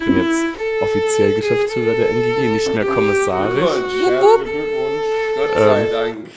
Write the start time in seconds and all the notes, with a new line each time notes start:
0.00 E4
0.58 A4
1.42 G#4
1.68 A4
2.80 G4
3.32 F#4
4.45 A4